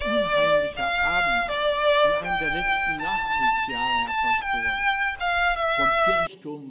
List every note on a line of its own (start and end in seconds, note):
0.00 0.73 D5
0.76 1.48 F5
1.48 2.22 D5
2.24 2.98 G5
2.98 3.69 A5
3.69 4.06 A#5
4.07 4.41 A5
4.41 5.15 G5
5.20 5.56 F5
5.56 6.27 E5